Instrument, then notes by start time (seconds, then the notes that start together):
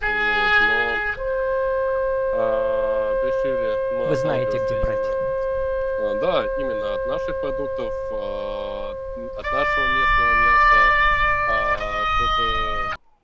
oboe
0.01 G#4
1.17 C5
9.43 D5
11.79 D#5